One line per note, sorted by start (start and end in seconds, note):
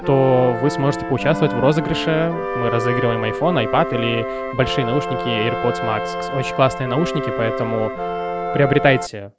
0.00 1.13 F3
0.00 0.57 F4
0.00 1.15 A4
0.00 3.40 F5
0.59 1.16 E4
1.15 1.74 G3
1.15 2.31 D4
1.15 1.71 B4
1.73 2.28 A3
1.73 2.29 C5
2.28 3.41 B3
2.28 4.55 G4
2.28 3.43 D5
3.40 4.55 C4
3.40 9.07 C5
3.40 4.53 E5
4.55 6.83 F3
4.55 6.81 A4
4.55 6.83 F5
6.83 7.94 C4
6.83 7.95 G4
6.83 7.95 E5
7.94 9.07 F3
7.94 9.07 A4
7.94 9.07 F5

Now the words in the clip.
то вы сможете поучаствовать в розыгрыше. Мы разыгрываем iPhone, iPad или большие наушники AirPods Max. Очень классные наушники, поэтому приобретайте